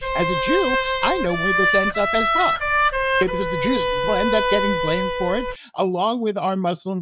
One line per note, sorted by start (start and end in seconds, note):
0.01 1.28 C5
1.28 1.93 D5
1.94 2.59 E5
2.59 2.92 D5
2.92 3.24 C5
3.26 5.55 B4